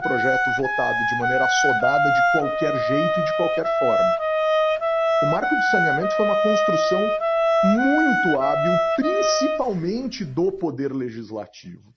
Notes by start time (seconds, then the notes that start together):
0.00 F#5
0.61 G#5
1.21 F#5
1.81 F5
2.41 D#5
3.62 E5
4.18 D#5
4.79 E5
5.40 F#5
6.00 D#5
7.19 E5
7.76 F#5
8.39 E5
9.00 D#5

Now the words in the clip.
projeto votado de maneira assodada de qualquer jeito e de qualquer forma. O marco do saneamento foi uma construção muito hábil, principalmente do poder legislativo.